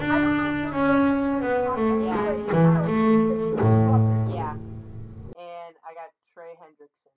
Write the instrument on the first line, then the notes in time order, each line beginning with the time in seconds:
double bass
0.00 D4
0.71 C#4
1.42 B3
1.76 A3
2.13 G#3
2.52 E3
2.87 A3
3.59 A2